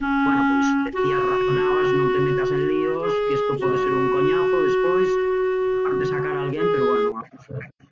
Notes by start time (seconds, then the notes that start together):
0.00 C#4
0.93 F#4
2.99 G#4
3.58 F#4
6.55 G#4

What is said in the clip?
bueno, pois decías, razonabas, non te metas en líos, que isto pode ser un coñazo despois, parte sacar a alguén, pero bueno,